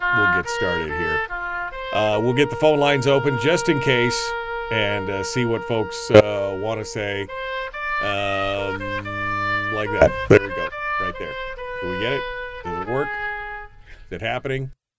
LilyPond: \new Staff \with { instrumentName = "oboe" } { \time 4/4 \tempo 4 = 140 f'4 ais'4 a'4 f'4 | c''4 ais'2.~ | ais'1~ | ais'1~ |
ais'4 c''4 d''4 dis''4 | ais'8 c''8 d''2 ais'8 c''8 | b'8 c''8 d''4 c''4 b'4~ | b'4. a'8 gis'2 | }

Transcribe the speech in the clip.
we'll get started here. Uh, we'll get the phone lines open just in case and uh, see what folks uh, want to say. Um, like that. There we go. Right there. Do we get it? Does it work? Is it happening?